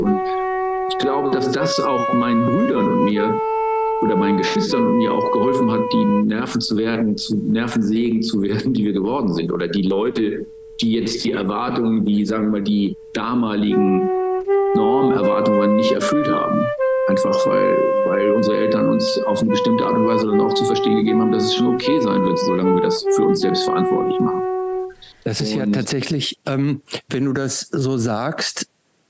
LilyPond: \new Staff \with { instrumentName = "saxophone" } { \time 4/4 \tempo 4 = 77 fis'2 cis''4. b'8 | a'2 b'2 | a'1~ | a'1~ |
a'4. fis'4 g'4 c''8~ | c''8 d''4 c''2~ c''8~ | c''4 b'4 g'4 fis'4 | b'4 a'8 g'8 fis'2 | }